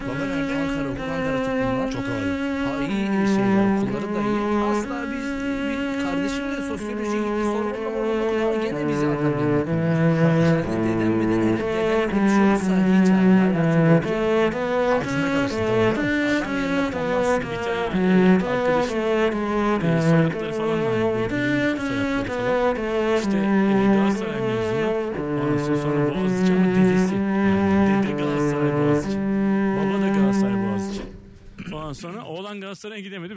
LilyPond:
\new Staff \with { instrumentName = "cello" } { \time 4/4 \tempo 4 = 62 cis'4 c'4 cis'4 g4 | gis4 cis'2 gis4 | a4 d4 e4 a,4 | a8 g8 fis4 e8 a8 b8 cis'8 |
a8 d'8 cis'8 b8 ais8 fis8 b8 a8 | gis8 e8 a4 d'8 cis'8 b8 a8 | g4 a4 d4 fis4 | g4 d4 g2 | }